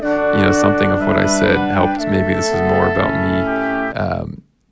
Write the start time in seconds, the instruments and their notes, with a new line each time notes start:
0.00 bassoon D3, clarinet D4, oboe F#4, flute D5
0.98 bassoon G3, oboe B4, flute E5
1.52 flute F#5
1.73 flute G5
1.98 bassoon A3, oboe A4, flute E5
2.47 clarinet B3
2.94 bassoon A2, clarinet C#4
3.45 oboe G4